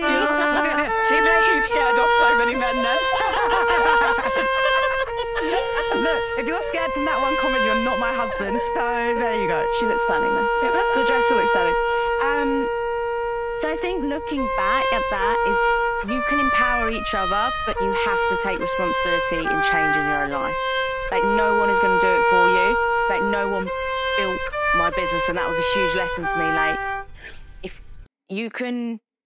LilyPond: \new Staff \with { instrumentName = "oboe" } { \time 4/4 \tempo 4 = 71 d'4 a'4 ais'4 c''4 | ais'4 c''4 ais'2 | c''2 ais'2~ | ais'1~ |
ais'4 c''4 ais'4 d''4 | dis''4 ais'4 c''4 g'4 | c''4 ais'2. | c''4 d''8 c''8 b'4 g'4 | }